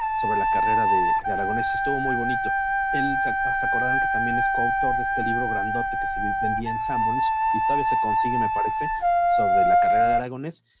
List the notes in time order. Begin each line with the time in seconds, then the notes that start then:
0.00 A5
1.23 G5
6.63 A5
9.00 F5